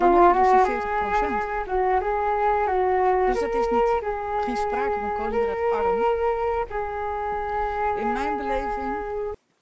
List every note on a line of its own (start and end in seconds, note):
0.00 0.33 F4
0.33 0.64 F#4
0.64 1.64 G#4
1.66 2.00 F#4
2.01 2.67 G#4
2.67 3.34 F#4
3.34 4.01 A#4
4.02 5.32 G#4
5.32 6.65 A#4
6.69 9.35 G#4